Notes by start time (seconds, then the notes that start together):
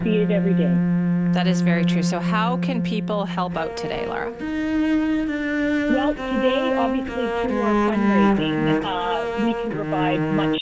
0.00 F3
3.54 A#3
4.40 D#4
5.27 D4
6.17 C4
7.08 A#3
7.49 G#3
7.93 G3
8.38 D#3
8.82 A#3
9.73 D#3